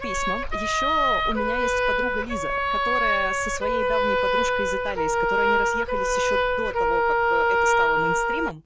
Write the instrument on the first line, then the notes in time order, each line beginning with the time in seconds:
oboe
0.00 C#5
0.51 D#5
1.34 B4
2.29 C#5
3.60 B4
4.95 A#4
5.87 B4
6.74 A#4